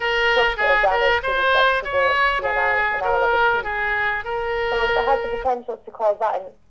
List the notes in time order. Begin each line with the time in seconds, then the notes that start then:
0.00 A#4
0.56 G#4
0.91 A#4
1.22 C5
1.84 C#5
2.42 G#4
3.03 A#4
3.63 G#4
4.24 A#4